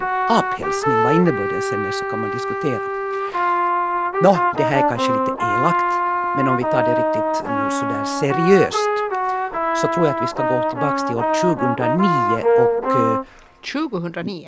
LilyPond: \new Staff \with { instrumentName = "trombone" } { \time 4/4 \tempo 4 = 145 fis'4. g'8 a'4 g'4~ | g'1 | f'2 g'8 f'8 dis'8 d'8 | c'4 f'2. |
dis'2 cis'2 | fis'4 gis'4 fis'4 e'4~ | e'4 dis'4 cis'4 dis'4 | cis'8 dis'8 f'4 ais4 c'4 | }